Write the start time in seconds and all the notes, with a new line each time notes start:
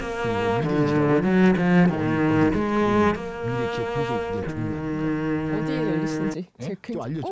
0.00 A#3
0.63 D3
1.23 F#3
1.56 F3
1.88 D#3
2.54 G#3
3.15 A#3
4.46 D#3